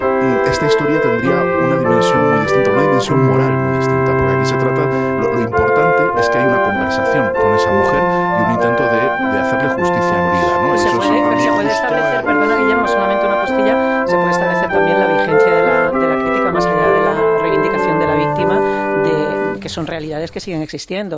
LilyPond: <<
  \new Staff \with { instrumentName = "trumpet" } { \time 4/4 \tempo 4 = 98 c''2. d''4~ | d''4 c''2.~ | c''4 f''4 g''2 | a''2 g''2 |
a''2 ais''4 a''8 g''8 | f''4 g''2 a''4 | g''4 f''4 e''4 d''4 | c''2 b'2 | }
  \new Staff \with { instrumentName = "horn" } { \time 4/4 g'4 a'8 b'8 c''2 | b'4 g'2.~ | g'4 c''4 d''4 c''4~ | c''4. d''16 e''16 d''4 c''4~ |
c''2 d''4 e''4 | a'4 d''4 c''2 | b'4 c''4. b'8 a'4~ | a'2 g'2 | }
  \new Staff \with { instrumentName = "trombone" } { \time 4/4 e'2 g'4 a'4 | g'8 f'8 e'2.~ | e'4 f'2 e'4 | f'2. e'4 |
f'2. e'4 | f'2 e'4 f'8 e'8 | d'4 a'4 g'4 f'4 | e'4 d'2. | }
  \new Staff \with { instrumentName = "tuba" } { \time 4/4 c'8 b8 a4 f8 e8 f8 d8 | g4 c2. | c'8 ais8 a4 ais8 g8 c'8 ais8 | a8 g8 f4 ais4 c'4 |
f4 f'4 d'4 cis'4 | d'8 c'8 ais4 c'4 f4 | g4 a8 b8 c'4 f8 g8 | a8 g8 fis8 d8 g2 | }
>>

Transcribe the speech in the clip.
esta historia tendría una dimensión muy distinta, una dimensión moral muy distinta, porque aquí se trata, lo, importante es que hay una conversación con esa mujer y un intento de, hacerle justicia en pues, vida. ¿no? Se puede, pero se puede establecer, perdona Guillermo, solamente una postilla, se puede establecer también la vigencia de la, de la crítica más allá de la reivindicación de la víctima, de que son realidades que siguen existiendo.